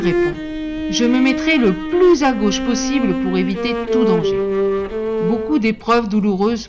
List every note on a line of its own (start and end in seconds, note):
0.00 0.33 F4
0.33 2.18 D#4
2.19 3.54 C4
3.55 3.88 A#3
3.88 4.21 A3
4.21 4.89 G3
4.90 5.57 A3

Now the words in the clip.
répond Je me mettrai le plus à gauche possible pour éviter tout danger. Beaucoup d'épreuves douloureuses